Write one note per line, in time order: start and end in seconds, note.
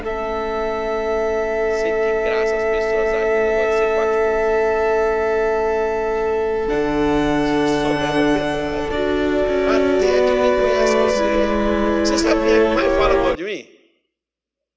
0.00 6.67 A3
0.00 6.68 C#4
0.00 10.03 A4
0.00 6.68 E5
6.68 8.89 D3
6.68 8.91 D4
6.68 8.90 F#5
8.89 9.45 D4
8.89 11.15 F#4
8.89 12.24 D5
9.48 10.01 C#4
10.01 10.57 B3
10.01 12.23 B4
10.61 11.13 A3
11.13 12.23 G#3
11.13 13.35 E4
12.23 12.78 A3
12.23 12.78 A4
12.23 13.35 C#5
12.79 13.34 A#3
12.79 13.34 G4